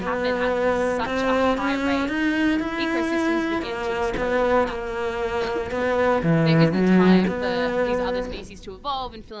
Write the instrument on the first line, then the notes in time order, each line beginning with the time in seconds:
cello
0.00 B3
1.05 C4
1.57 C#4
2.08 D#4
2.59 E4
3.62 A#3
4.16 B3
4.67 A#3
5.70 B3
6.22 E3
6.72 F#3
7.27 B3